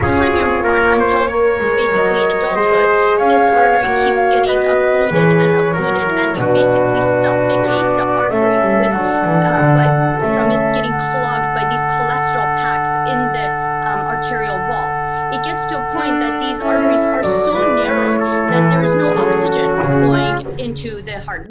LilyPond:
<<
  \new Staff \with { instrumentName = "flute" } { \time 4/4 \tempo 4 = 94 cis''2. dis''4~ | dis''4 f''4 fis''8 f''8 dis''4 | cis''2 b'2 | d''4 e''4 fis''2 |
e''4 fis''2.~ | fis''1~ | fis''2 e''4 d''4 | cis''4 b'4 a'4 gis'4 | }
  \new Staff \with { instrumentName = "trumpet" } { \time 4/4 gis'4 ais'8 c''8 cis''2 | c''4 cis''2 b'4~ | b'4 ais'4 fis'2~ | fis'4 a'2.~ |
a'1~ | a'1~ | a'2.~ a'8 b'8~ | b'8 a'4 gis'4 fis'4 f'8 | }
  \new Staff \with { instrumentName = "horn" } { \time 4/4 f'2 ais'2 | gis'2 fis'2 | gis'4 fis'8 e'8 d'2~ | d'4 cis'4 d'2 |
cis'4 d'2.~ | d'1~ | d'2 e'4 fis'8 e'8~ | e'4.~ e'16 d'16 cis'2 | }
  \new Staff \with { instrumentName = "double bass" } { \time 4/4 cis'8 c'8 ais4. gis8 fis4 | gis4 cis'8 b8 ais4 b4 | e4 fis4 b,2 | b4 a8 g8 fis8 e8 d4 |
a4 d2.~ | d1~ | d4 d'4 cis'4 fis8 gis8 | a4 e4 fis4 cis4 | }
>>